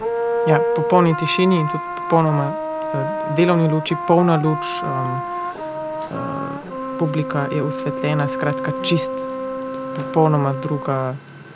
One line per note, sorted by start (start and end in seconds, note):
0.00 1.09 A#3
1.09 2.20 F4
2.23 3.89 D#4
3.89 4.16 F4
4.16 4.43 F#4
4.43 5.55 F4
5.57 6.10 D#4
6.10 6.66 C#4
6.66 11.08 C4